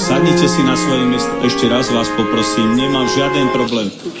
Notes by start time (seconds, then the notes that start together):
0.00 F3 F4 G#4 C5
0.50 D#4
0.90 A#3 C#4 C#5
1.41 G4
1.82 G#3 D#4 G#4 C5
2.77 F#4 G#4 C5